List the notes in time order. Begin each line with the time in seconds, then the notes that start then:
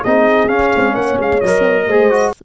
0.00 C4 D#4 G#4 D#5
0.48 C#4 F5
0.76 C4
0.93 A#3 C#5 F#5
1.19 G#3 F5
1.40 F#3 D#5
1.46 A#4
1.86 G#3 G#4 C5
2.10 F#4